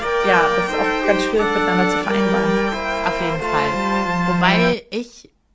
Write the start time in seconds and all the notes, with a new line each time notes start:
0.00 A#3 A#4 D5 G5
0.67 D#4 A4 C5
1.02 G4
1.37 D4 A4 D5 F#5
2.03 G3 A#4 G5
2.71 A#3 E4 C5
3.39 A3 F4 A5
3.73 G3
4.06 F3
4.39 E4 G5